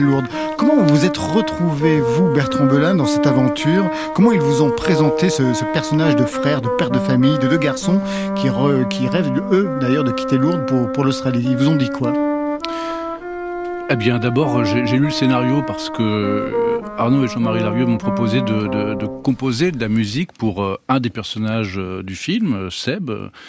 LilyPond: \new Staff \with { instrumentName = "bassoon" } { \time 4/4 \tempo 4 = 100 f'8 dis'8 d'4 dis'4 ais4 | c'4 d'4 dis'4 ais4 | dis4 dis'4 d'8 c'8 b8 g8 | c'4 g2. |
c'2. cis'4 | d'4 e'4 f'2 | d'4 dis'2 c'8 ais8 | gis4 f4 g4 c4 | }